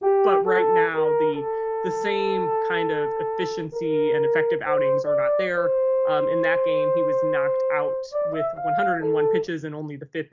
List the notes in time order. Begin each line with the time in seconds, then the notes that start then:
0.01 G4
0.44 A4
0.94 A#4
1.34 A4
3.72 A#4
4.65 C5
5.04 D5
5.53 C5
8.11 D5
8.33 E5
8.56 F5
9.00 A4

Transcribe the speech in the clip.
but right now the the same kind of efficiency and effective outings are not there. Um, in that game, he was knocked out with 101 pitches in only the fifth